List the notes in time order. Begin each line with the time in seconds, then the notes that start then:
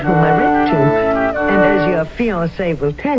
0.00 D3 D4 F#4 F#5
0.53 G4
0.66 A2 A4 E5
0.99 C#4
1.14 G4
1.32 D3 D4 F#4 D5